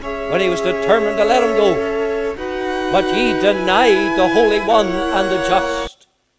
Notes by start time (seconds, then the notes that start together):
0.00 C#4 G#4 C#5 E5
1.18 A4
2.36 D#4 F#4 B4 F#5
3.52 E4 G#5
4.69 A#3 C#5 F#5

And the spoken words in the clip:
when he was determined to let him go. But ye denied the Holy One and the just,